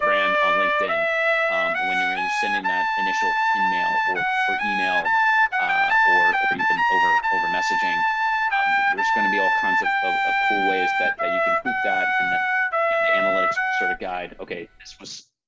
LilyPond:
\new Staff \with { instrumentName = "trumpet" } { \time 4/4 \tempo 4 = 137 d''2 e''2 | fis''4 gis''4 a''2~ | a''4. fis''4 gis''4 a''8~ | a''8 fis''8 g''8 a''4 g''8 a''8 ais''8~ |
ais''8 a''2. g''8~ | g''8 a''2 g''4.~ | g''4. e''4 fis''4.~ | fis''4 e''2 fis''4 | }